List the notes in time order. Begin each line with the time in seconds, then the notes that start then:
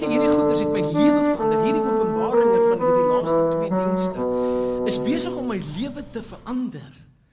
0.00 D3
0.92 D4
1.37 A3
2.30 A#3
2.78 B3
3.22 E3
3.69 F#3
4.13 B2